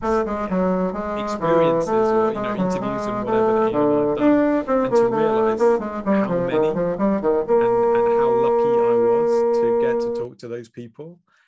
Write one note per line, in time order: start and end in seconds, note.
0.02 0.25 A3
0.25 0.48 G#3
0.49 0.92 F#3
0.92 1.39 G#3
1.39 1.85 E3
1.85 2.32 A3
2.34 2.56 G#3
2.56 2.79 F#3
2.79 3.25 G#3
3.25 3.71 A3
3.71 4.17 D3
4.18 4.64 D4
4.67 4.90 C4
4.90 5.10 A#3
5.10 5.56 A3
5.58 5.79 A#3
5.79 6.02 G#3
6.05 6.27 G3
6.27 6.50 F3
6.50 6.73 D#3
6.74 6.97 F3
6.98 7.21 G3
7.21 7.44 D#3
7.47 10.25 A#3